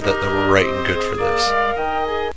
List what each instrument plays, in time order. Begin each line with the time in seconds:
0.00 bassoon D#4, clarinet G4, oboe A#4, flute D#5
0.32 bassoon D4
0.56 bassoon C4, oboe C5
0.89 clarinet G#4
1.17 bassoon A#3, oboe D5, flute F5
1.44 bassoon G#3, clarinet A#4
1.75 bassoon D#3, oboe D#5, flute G5
2.05 clarinet G#4, flute G#5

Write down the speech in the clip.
that, that we're right and good for this?